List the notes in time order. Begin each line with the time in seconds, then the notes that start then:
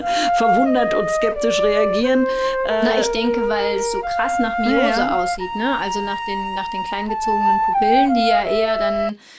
0.00 F5
0.65 D#5
1.34 D5
2.02 C5
2.68 A#4
4.02 F5
5.38 A#5
7.07 A5
7.73 G5
8.08 F5
8.43 E5